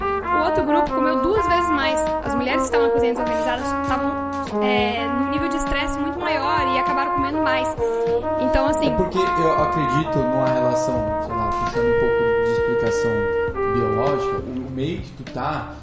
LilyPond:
\new Staff \with { instrumentName = "trombone" } { \time 4/4 \tempo 4 = 133 g'8 f'8 dis'8 d'8 c'4 f'4 | dis'4 cis'8 c'8 ais4 dis'4 | cis'2 gis4 cis'4~ | cis'4.~ cis'16 dis'8 f'4.~ f'16~ |
f'16 dis'4 ais4 dis'4.~ dis'16~ | dis'16 f'2 dis'4.~ dis'16~ | dis'4 f'4 ais'2~ | ais'2 g'2 | }